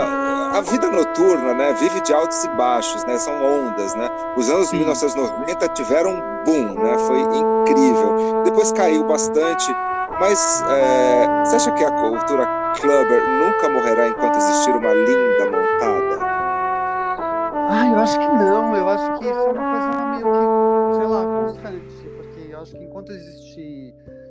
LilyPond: \new Staff \with { instrumentName = "trombone" } { \time 4/4 \tempo 4 = 89 cis'4 e'2.~ | e'1~ | e'2 a2~ | a2 fis'4 e'4 |
d'2 e'4 a'4~ | a'4 d'4 b'4 a'8 g'8 | fis'4. e'8 d'2~ | d'8 b8 cis'4 a2 | }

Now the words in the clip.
a vida noturna, né, vive de altos e baixos, né, são ondas, né. Os anos Sim. 1990 tiveram um boom, né, foi incrível. Depois caiu bastante, mas é, você acha que a cultura clubber nunca morrerá enquanto existir uma linda montada? Ah, eu acho que não. Eu acho que isso é uma coisa meio que, sei lá, constante. Porque eu acho que enquanto existir